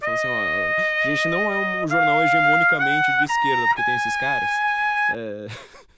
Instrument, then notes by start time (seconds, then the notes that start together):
trumpet
0.01 D#5
1.89 F5
2.79 F#5
3.28 A#5
3.76 G#5